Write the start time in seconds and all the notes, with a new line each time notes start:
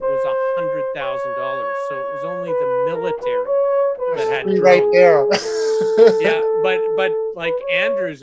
0.00 C5
0.99 C#5
2.46 B4
2.94 A#4
3.21 B4
3.45 C#5
3.97 B4
4.15 A4
4.42 G#4
5.41 A4
7.41 B4
7.60 C#5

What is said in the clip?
was a hundred thousand dollars. So it was only the military. there's that had three right drones. there. Yeah, but but like Andrew's